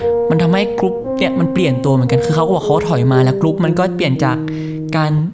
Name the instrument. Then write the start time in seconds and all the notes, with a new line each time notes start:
tuba
0.00 A#3
1.03 C4
2.06 A#3
2.61 G#3
3.10 G3
3.62 F3
4.12 D#3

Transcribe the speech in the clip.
มันทำให้กรุ๊ปเนี่ยมันเปลี่ยนตัวเหมือนกันคือเขาก็บอกเขาถอยมาแล้วกรุ๊ปมันก็เปลี่ยนจากการ